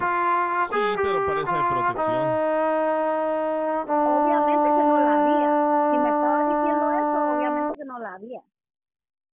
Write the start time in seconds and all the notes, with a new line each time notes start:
0.00 F4
0.72 G#4
0.96 G4
1.46 F4
1.96 D#4
3.86 D4